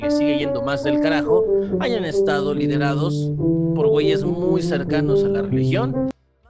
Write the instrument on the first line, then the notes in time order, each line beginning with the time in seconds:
tuba
0.01 D4
0.42 C#4
0.83 D4
1.25 A3
1.46 G3
1.71 F#3
2.11 G3
2.53 D3
3.39 E3
3.79 A3
4.02 G3
4.23 F3
4.43 E3
4.63 F3
4.87 D3
5.06 G3
5.50 C3
5.92 C4